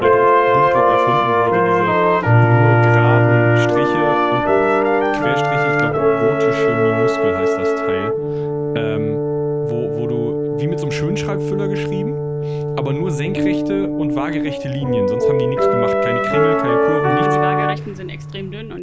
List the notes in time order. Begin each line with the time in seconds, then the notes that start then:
0.00 A3 F4 C5
0.74 A#3 D5
1.12 A#4
1.49 F3 C5
1.85 D#4 A4
2.21 A#2 D4 F4 A#4
3.68 A#3 D5
4.44 G3 A#4 E5
4.84 F5
5.01 G5
5.17 D3 A4 F5
5.93 A3 C#4 E5
8.15 D3 D4 F#5
13.33 D4
14.44 C#4
14.81 B3 B4
15.18 A3
15.56 G3 E5
16.29 A3 C#4 A4
16.67 D5
17.03 D3 F#4